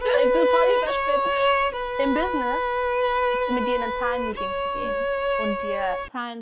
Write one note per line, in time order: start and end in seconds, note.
0.00 0.86 B4
0.86 1.72 C#5
1.72 4.33 B4
4.36 6.08 C#5